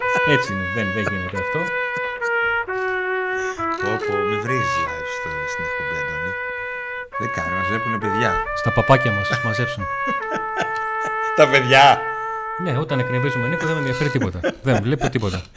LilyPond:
\new Staff \with { instrumentName = "trumpet" } { \time 4/4 \tempo 4 = 135 b'4 cis''2 b'4~ | b'4 ais'4 fis'2 | e'8 fis'8 gis'4 cis''4 b'4~ | b'1 |
cis''2 a'4 d''4~ | d''2 cis''4 a'4~ | a'1~ | a'4 b'2. | }